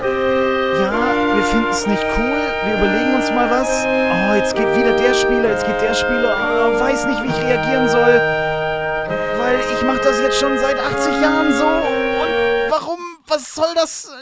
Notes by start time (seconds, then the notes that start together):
0.00 C4 G4 C5 D#5
0.90 D4 F4 A#4 F5
1.81 D#4 G5
2.74 D4
3.62 C4 C5 G#5
4.53 A#3 G4 G5
5.45 G#3 C5 F5
6.39 A#3 D4 A#4
7.25 D#3 D#4 G5
9.06 G#3 C5 D#5
10.02 G#4
10.88 C#4 C#5 F5
11.81 C4 A#4 G5
12.27 A#3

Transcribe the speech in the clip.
ja, wir finden es nicht cool, wir überlegen uns mal was. Oh, jetzt geht wieder der Spieler, jetzt geht der Spieler, oh, weiß nicht, wie ich reagieren soll, weil ich mache das jetzt schon seit 80 Jahren so und warum, was soll das?